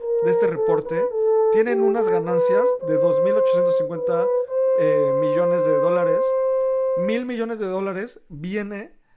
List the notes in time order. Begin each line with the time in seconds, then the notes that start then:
0.00 A#4
0.55 A4
0.85 B4
1.10 A4
1.67 G4
1.95 A4
2.23 B4
2.79 C5
3.93 B4
4.47 C5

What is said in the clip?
de este reporte, tienen unas ganancias de 2.850 eh, millones de dólares. Mil millones de dólares viene